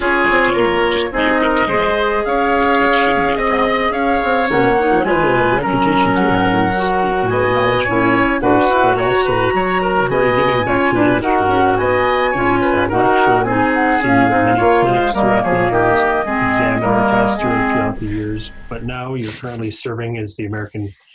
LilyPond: <<
  \new Staff \with { instrumentName = "flute" } { \time 4/4 \tempo 4 = 107 cis''2 dis''2 | f''2 dis''4 f''4 | fis''4 gis''4 ais''4 fis''4~ | fis''4 gis''2 fis''4 |
ais''2 gis''2 | fis''4 gis''2 fis''4 | gis''8 fis''8 f''2 dis''8 cis''8 | dis''1 | }
  \new Staff \with { instrumentName = "oboe" } { \time 4/4 gis'4 ais'4 gis'8 ais'8 c''4 | cis''2 dis''4 cis''4~ | cis''4 b'4 ais'2~ | ais'4 dis''4 cis''4 b'4 |
cis''8 b'8 cis''8 ais'8 dis''4 cis''8 b'8 | ais'4 dis''4 cis''8 b'8 ais'4 | gis'2 cis''8 c''8 ais'8 gis'8 | g'4 gis'4 ais'4 gis'4 | }
  \new Staff \with { instrumentName = "clarinet" } { \time 4/4 f'2 dis'4 gis'4~ | gis'1 | cis'8 dis'8 f'4 cis'2 | fis'2 e'4 fis'4~ |
fis'2. f'4 | fis'2 f'4 fis'4 | dis'4 cis'8 dis'8 f'4 ais4~ | ais4 c'4 ais4 c'4 | }
  \new Staff \with { instrumentName = "bassoon" } { \time 4/4 cis'8 c'8 ais4 c'4 gis4 | cis'2 c'4 cis'8 c'8 | ais4 gis4 fis2~ | fis4 b4 cis'4 d'8 e'8 |
fis'4 fis4 b4 cis'8 d'8 | dis'8 cis'8 b4 cis'4 dis'4 | c'4 cis'8 c'8 ais8 gis8 g8 f8 | dis4 gis4 g4 gis4 | }
>>